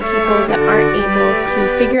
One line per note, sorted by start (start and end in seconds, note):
0.00 0.49 A3
0.00 0.24 A4
0.00 0.47 C#5
0.00 0.48 E5
0.24 0.48 G4
0.47 0.97 D3
0.47 0.99 F#4
0.47 0.96 A4
0.47 1.94 D5
0.99 1.23 G3
0.99 1.94 G4
0.99 1.94 B4
1.23 1.48 A3
1.48 1.94 B3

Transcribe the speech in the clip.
people that aren't able to figure